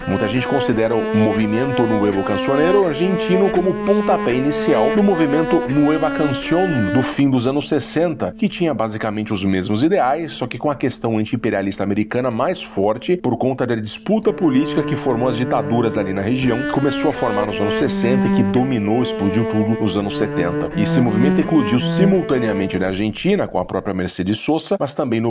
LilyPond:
\new Staff \with { instrumentName = "cello" } { \time 4/4 \tempo 4 = 84 c'8 b8 a4 b4 c'4 | a4 gis4 a4 b4 | cis'4 d'4 a2~ | a1~ |
a1 | d2. d'8 cis'8 | b8 a8 g4 a2 | d4 e8 fis8 gis8 e8 a4 | }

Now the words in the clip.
Muita gente considera o movimento Nuevo Nuevo Cancionero argentino como pontapé inicial do movimento Nueva Canción do fim dos anos 60, que tinha basicamente os mesmos ideais, só que com a questão anti-imperialista americana mais forte por conta da disputa política que formou as ditaduras ali na região, que começou a formar nos anos 60 e que dominou, explodiu tudo nos anos 70. E esse movimento eclodiu simultaneamente na Argentina com a própria Mercedes Sosa, mas também no